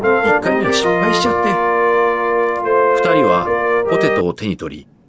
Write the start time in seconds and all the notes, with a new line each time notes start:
0.00 A3 C4 A4 F5
0.21 A#3 D4
0.42 C4 D#4 G4 D#5
0.62 G4 A#4 D5
0.82 F3 F4 D#5
1.02 A4
1.23 A#3 A#4 D5
2.62 A3 C5
3.45 A#3 A#4 D5
3.84 G3 G4 D#5